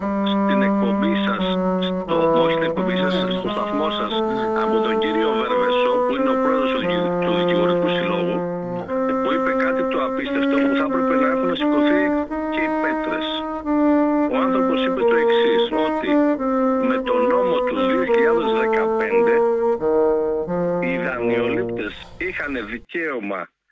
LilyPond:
\new Staff \with { instrumentName = "bassoon" } { \time 4/4 \tempo 4 = 88 g2 fis4 e4 | fis4 gis4 a2 | b4 c'4 f2~ | f4 c'2 cis'4 |
c'4 d'4 dis'2 | d'4 c'4 ais4 dis'8 d'8 | c'4 b4 c'8 ais8 a4 | ais4 dis4 f4 ais,4 | }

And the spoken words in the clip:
στην εκπομπή σας στο, όχι στην εκπομπή σας, ναι, ναι. στο σταθμό σας, ναι. από τον κύριο Βερβεσό, που είναι ο πρόεδρος του, του Δικηγορικού Συλλόγου, ναι. που είπε κάτι το απίστευτο που θα έπρεπε να έχουν σηκωθεί και οι πέτρες. Ο άνθρωπος είπε το εξής, ότι με το νόμο του 2015 οι δανειολήπτες είχαν δικαίωμα